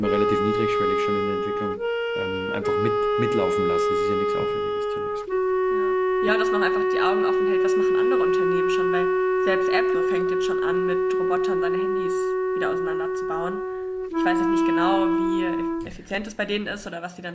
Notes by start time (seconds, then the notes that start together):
0.00 G#4
1.76 A#4
2.61 G#4
5.27 F#4
14.11 E4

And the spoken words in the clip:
man relativ niedrigschwellig schon in der Entwicklung ähm, einfach mit, mitlaufen lassen. Das ist ja nichts Aufwendiges zunächst. Ja. Ja, dass man einfach die Augen offen hält, was machen andere Unternehmen schon, weil selbst Apple fängt jetzt schon an, mit Robotern seine Handys wieder auseinanderzubauen. Ich weiß jetzt nicht genau, wie effizient es bei denen ist oder was die dann